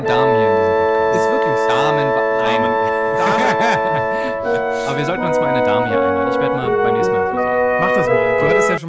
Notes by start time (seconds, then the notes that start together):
0.00 A3 E4 C#5 A5
4.43 A#3 F#5
5.14 B3 D#4 B4
5.87 A#3 C#4 C#5
6.24 B4
6.61 G#3 F#4 A#4
6.99 F#3
7.31 B3 B4 D#5
8.05 A#3 G#4 E5
8.45 G#3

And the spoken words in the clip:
Damen hier in diesem Podcast. Ist ja. wirklich so. Damen, nein. Damen. Damen. Aber wir sollten uns mal eine Dame hier einladen. Ich werde mal beim nächsten Mal dafür sorgen. Mach das mal. Gut. Du hattest ja schon